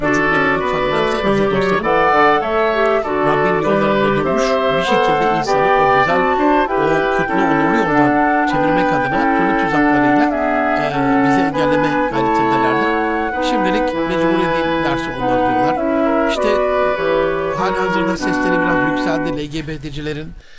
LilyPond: <<
  \new Staff \with { instrumentName = "flute" } { \time 4/4 \tempo 4 = 99 d''2. fis''4 | e''4 d''2 e''4 | fis''4 g''4 a''4 g''4~ | g''4 fis''4 g''2 |
fis''4 e''4 fis''4 gis''4 | a''4 fis''2 gis''4~ | gis''4 fis''4 e''4 d''4 | cis''2 b'2 | }
  \new Staff \with { instrumentName = "oboe" } { \time 4/4 a'4 b'4. cis''8 d''4 | cis''4 a'4 b'4 c''4~ | c''4 d''4. c''8 b'4 | a'2 b'4 a'4~ |
a'4 gis'4 a'4 b'4 | cis''2 b'2~ | b'2~ b'8 ais'8 b'4~ | b'4 ais'4 fis'2 | }
  \new Staff \with { instrumentName = "clarinet" } { \time 4/4 fis'2 g'4 a'4~ | a'8 g'8 fis'4 g'2 | a'4 g'4 fis'4 g'4 | e'4 d'2 e'4 |
d'4 b4 cis'4 d'4 | e'2 dis'4 e'4~ | e'4 dis'4 e'4 fis'4 | g'4 fis'8 e'8 d'2 | }
  \new Staff \with { instrumentName = "bassoon" } { \time 4/4 d'8 cis'8 b8 a8 g8 fis8 e8 d8 | a4 d4 g4 c'4 | b8 a8 b4 c'8 d'8 e'4 | cis'4 d'4 b4 cis'4 |
d'2 cis'4 b4 | a2 b4 e4~ | e4 b4 cis'4 b4 | e4 fis4 b,2 | }
>>